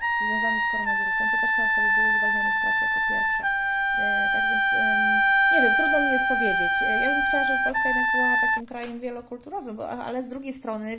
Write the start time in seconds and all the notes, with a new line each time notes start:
0.00 A#5
0.85 A5
3.42 G5
7.73 A5